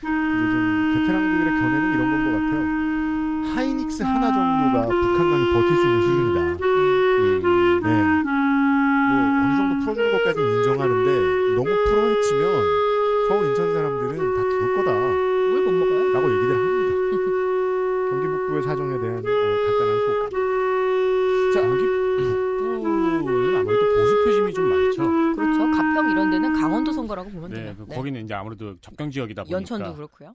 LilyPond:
\new Staff \with { instrumentName = "clarinet" } { \time 4/4 \tempo 4 = 71 dis'1~ | dis'8. c'4 f'2 fis'16~ | fis'8. f'8 dis'8 cis'2 ais'16~ | ais'16 gis'8 fis'4 gis'2~ gis'16~ |
gis'8. fis'2.~ fis'16~ | fis'2~ fis'8. gis'4~ gis'16 | fis'2. e'8 fis'8 | gis'4 fis'8 e'8 dis'2 | }